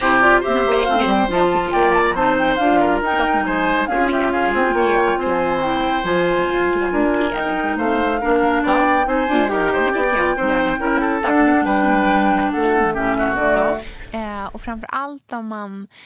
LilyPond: <<
  \new Staff \with { instrumentName = "flute" } { \time 4/4 \tempo 4 = 139 c''8 d''8 e''4 f''8 g''8 a''4 | g''8 a''16 ais''16 a''8 g''8 f''4 g''4 | gis''4 f''8 e''8 f''8 g''4. | gis''4 g''4 gis''2~ |
gis''4 g''4 f''2 | g''4 gis''4 g''2~ | g''2 fis''4 g''4~ | g''4 fis''4 e''4 d''4 | }
  \new Staff \with { instrumentName = "oboe" } { \time 4/4 g'4 c''2. | d''4 c''4. ais'4. | c''4 gis'8 g'8 gis'4 cis''4 | c''1 |
ais'2 c''4 ais'4 | d''4 c''4 ais'8 c''8 d''4 | c''4 ais'8 a'4. b'4~ | b'4 a'4 g'8 fis'4. | }
  \new Staff \with { instrumentName = "clarinet" } { \time 4/4 e'8 f'8 g'4 c'4 f'4~ | f'4 dis'4 f'4 dis'4~ | dis'4 f'2.~ | f'4 e'4 f'2~ |
f'4 dis'2 d'4~ | d'4 dis'8 f'8 g'4. f'8 | dis'4 e'4 d'2~ | d'2 cis'4 a4 | }
  \new Staff \with { instrumentName = "bassoon" } { \time 4/4 c4 c'8 ais8 a8 g8 f4 | ais4 c'4 d'4 dis'4 | gis4 cis'4. c'8 ais4 | c'2 f4 f'4 |
d'4 dis'4 a4 ais4 | b4 c'8 d'8 dis'4 b4 | c'4 cis'4 d'4 g4~ | g4 a4 a,4 d4 | }
>>